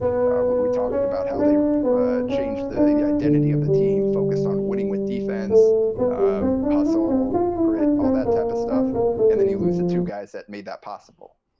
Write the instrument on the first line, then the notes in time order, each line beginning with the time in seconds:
tuba
0.01 B3
0.90 C#4
1.38 D4
1.83 B3
2.28 C#4
2.76 D4
3.21 D3
3.66 G3
5.49 A3
5.98 B3
6.17 G3
6.41 C4
6.62 D4
6.85 E4
7.07 C4
7.33 F4
7.56 E4
7.78 D4
8.02 C4
8.25 A#3
8.70 C4
8.94 A#3
9.17 A3
9.36 G3
9.60 F3